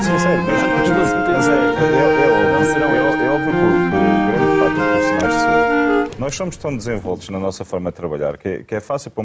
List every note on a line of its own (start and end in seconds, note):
0.00 0.47 F3
0.00 0.43 F4
0.00 1.33 C5
0.00 0.43 G#5
0.43 0.68 C4
0.43 1.30 D#4
0.43 0.88 G5
0.68 0.90 A#3
0.88 1.33 G#3
0.88 1.74 F5
1.33 1.77 A#3
1.33 1.75 D4
1.33 3.48 A#4
1.74 3.50 D#3
1.74 3.69 D#4
1.74 4.76 G5
3.48 3.91 F3
3.48 3.92 F4
3.69 3.79 D4
3.81 3.90 C4
3.90 4.35 G3
3.90 4.33 A#3
3.90 4.35 D#4
4.34 4.75 D#3
4.34 5.64 D#4
4.34 4.76 G4
4.75 5.18 G#3
4.75 5.19 C5
4.75 4.98 F5
5.01 5.12 G5
5.12 5.21 G#5
5.21 6.09 A#3
5.21 5.85 A#4
5.21 6.08 F5
5.65 6.08 D4
5.85 6.07 G#4